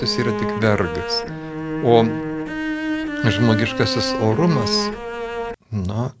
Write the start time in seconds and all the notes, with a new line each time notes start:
0.00 G#3
0.66 A#3
1.27 D#3
2.46 D#4
3.07 D4
3.66 C4
4.32 G#3
4.93 A#3